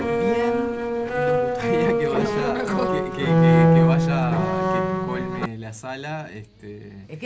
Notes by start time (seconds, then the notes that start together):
0.00 A#3
1.09 B3
1.60 A#3
2.18 G#3
2.69 F#3
3.25 E3
4.35 F#3